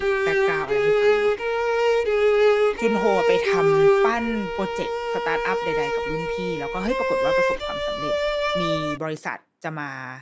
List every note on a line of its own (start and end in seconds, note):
0.00 0.67 G4
0.68 1.37 G#4
1.38 2.05 A#4
2.05 2.74 G#4
2.76 3.44 A#4
3.44 4.13 G4
4.14 6.87 A#4
6.87 7.56 C5
7.59 8.97 D5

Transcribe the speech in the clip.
background อะไรให้ฟังเนาะ จุนโฮไปทำปั้น project startup ใด ๆ กับรุ่นพี่ แล้วก็เฮ้ยปรากฏว่าประสบความสำเร็จ มีบริษัทจะมา